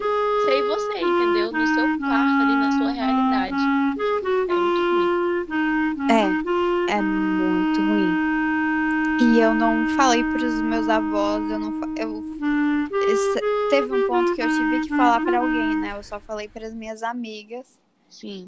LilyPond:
\new Staff \with { instrumentName = "clarinet" } { \time 4/4 \tempo 4 = 121 gis'2 f'4 dis'4 | cis'2 c'4 cis'4 | gis'8 fis'8 f'2 dis'4 | cis'8 dis'8 f'4 dis'2~ |
dis'1~ | dis'1~ | dis'4 d'4 g'4 gis'4 | g'8 f'8 dis'4 d'8 dis'16 f'16 dis'4 | }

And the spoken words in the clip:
sei você, entendeu? No seu quarto, ali na sua realidade. É muito ruim. É, é muito ruim. E eu não falei pros meus avós, eu não eu esse- teve um ponto que eu tive que falar pra alguém, né? Eu só falei pras minhas amigas Sim.